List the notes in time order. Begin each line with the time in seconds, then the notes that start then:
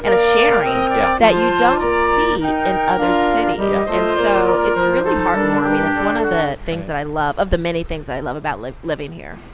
0.00 A#3 A#4 D5 F5
0.60 C4 D#5 G5
0.90 D5
1.18 F3 F4 C5 A5
1.79 A#3 D5 A#5
2.38 D#4 A#4 G5
2.97 D4 F4 F5
3.57 G3 G4 D#5
3.85 A3 F4 C5
4.15 A#3 D5
4.45 A#4
4.74 F3 C5
5.03 D#4 A4
5.32 G3 D4 A#4
5.62 G2 G4
5.93 D3 A4
6.22 F#4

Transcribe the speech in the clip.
and a sharing Yeah. that you don't see in other cities Yes. and so it's really heartwarming it's one of the things Right. that i love of the many things that i love about li- living here